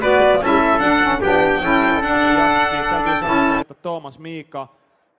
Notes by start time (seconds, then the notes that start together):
0.00 B3 F#4 B4 D5
0.40 C#4 E4 A4 E5
0.79 D4 F#5
1.01 C#4
1.20 B3 D4 G4 G5
1.61 C#4 E4 A4
2.02 D4 F#5
3.06 G5
3.21 C#4 E4 A5